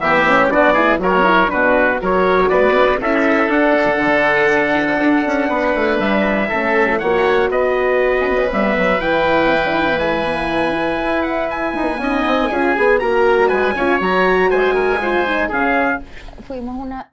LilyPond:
<<
  \new Staff \with { instrumentName = "trumpet" } { \time 4/4 \tempo 4 = 120 e''4 d''4 cis''4 b'4 | cis''4 d''4 e''4 fis''4~ | fis''1 | e''2 fis''4 dis''4~ |
dis''4 e''4 g''2 | gis''2~ gis''8 fis''8 gis''4~ | gis''2 ais''4 gis''4 | ais''4 gis''2 f''4 | }
  \new Staff \with { instrumentName = "oboe" } { \time 4/4 g'4 fis'8 gis'8 ais'4 fis'4 | ais'4 b'4 a'2~ | a'2. b'4~ | b'4 a'4 cis''4 b'4~ |
b'1~ | b'1 | dis''4 gis'4 ais'4 b'8 cis''8~ | cis''4 c''8 ais'8 c''4 gis'4 | }
  \new Staff \with { instrumentName = "horn" } { \time 4/4 b8 cis'8 d'8 e'8 fis'8 e'8 d'4 | fis'2 e'4 d'4~ | d'1~ | d'4 cis'4 fis'2~ |
fis'4 b4 e'2~ | e'1 | dis'4 f'8 gis'8 fis'4. f'8 | fis'2 f'8 dis'8 cis'4 | }
  \new Staff \with { instrumentName = "bassoon" } { \time 4/4 e4 b4 fis4 b,4 | fis4 b4 cis'4 d'4 | d2 d'8 cis'8 b8 a8 | g4 a4 ais4 b4~ |
b4 g8 fis8 e2~ | e2 e'4. dis'8 | cis'8 c'8 cis'8 b8 ais4 gis8 cis'8 | fis4 gis2 cis4 | }
>>